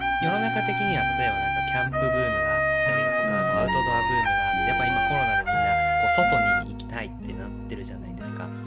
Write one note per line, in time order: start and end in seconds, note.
0.00 1.91 G5
1.92 3.67 D#5
3.67 4.25 A#5
4.25 5.43 G5
5.46 6.63 F5